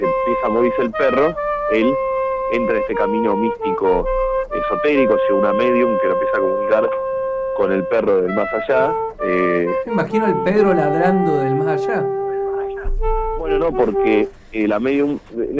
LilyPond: \new Staff \with { instrumentName = "saxophone" } { \time 4/4 \tempo 4 = 134 c''2 dis''4 d''4 | c''2~ c''8 ais'4. | a'8 ais'8 c''4 d''4 c''4~ | c''1~ |
c''2~ c''8 e''4 a'8~ | a'8 d''4 c''8 ais'8 a'4 g'8~ | g'1~ | g'4 a'4 g'8 fis'8 g'4 | }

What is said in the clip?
empieza a morirse el perro, él entra en este camino místico esotérico, llega una medium que lo empieza a comunicar con el perro del más allá. eh, Me imagino el Pedro ladrando del más allá. Bueno, no, porque eh, la medium, en